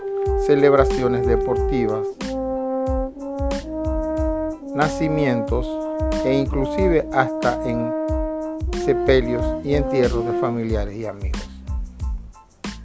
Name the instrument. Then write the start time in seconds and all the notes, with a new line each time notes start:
horn
0.00 G4
2.17 C4
3.14 C#4
3.61 D#4
4.59 C#4
5.53 D#4
6.49 D4
6.98 D#4
8.67 F4
9.15 D#4
9.64 C4
10.10 F4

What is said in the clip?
celebraciones deportivas, nacimientos e inclusive hasta en sepelios y entierros de familiares y amigos.